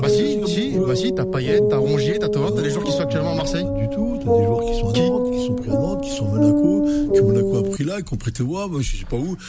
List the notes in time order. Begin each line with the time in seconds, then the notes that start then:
0.00 G#3
0.72 F#3
1.46 G#3
2.83 C#4
4.26 A#3
4.93 B3
5.69 C#4
6.36 D4
7.09 G3